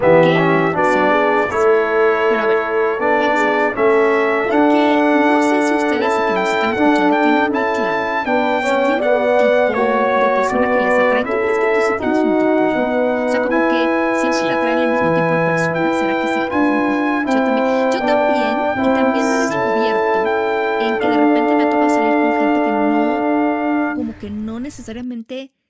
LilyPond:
<<
  \new Staff \with { instrumentName = "trumpet" } { \time 4/4 \tempo 4 = 80 e''4 d''4 cis''2 | d''4 e''4 fis''2 | a''8 g''8 fis''8 g''8 a''4 g''4 | fis''4 cis''4 d''4 e''4 |
fis''2 gis''2~ | gis''4 g''4 gis''4 g''4~ | g''2 a''4 g''4 | f''1 | }
  \new Staff \with { instrumentName = "horn" } { \time 4/4 g'4 fis'8 gis'8 a'2~ | a'8 gis'8 a'2.~ | a'2. b'8 cis''8 | d''4 cis''4 b'4 a'4 |
fis'4 b'2.~ | b'2. c''4 | d''4 c''8 ais'8 a'2~ | a'1 | }
  \new Staff \with { instrumentName = "trombone" } { \time 4/4 b8 cis'8 d'4 e'2 | d'4 cis'4 d'2 | e'4 d'4 e'4 d'8 cis'8 | b4 fis'2 e'4 |
dis'2 e'2~ | e'2 f'4 e'4 | d'4 e'2. | d'1 | }
  \new Staff \with { instrumentName = "tuba" } { \time 4/4 e4 b4 a2 | b4 a4 d'2 | cis'4 d'4 cis'4 b4~ | b4 ais4 b4 cis'4 |
dis'4 b4 e'2 | e4 e'4 d'4 c'4 | b4 c'4 cis'2 | d'1 | }
>>